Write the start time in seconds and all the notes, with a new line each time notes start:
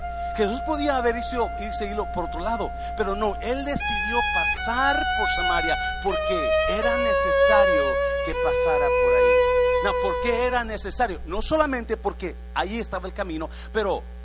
0.00 F5
3.79 G#5
4.56 F#5
6.09 D#5
6.81 C#5
8.32 B4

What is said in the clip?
Jesús podía haber ido, irse por otro lado, pero no, Él decidió pasar por Samaria porque era necesario que pasara por ahí. No, ¿por qué era necesario? No solamente porque allí estaba el camino, pero